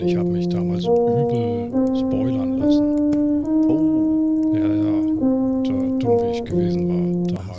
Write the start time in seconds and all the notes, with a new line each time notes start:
0.00 F3
0.83 A#3
1.72 C4
2.60 D4
3.43 D#4
5.20 C4
6.04 A#3
6.51 F3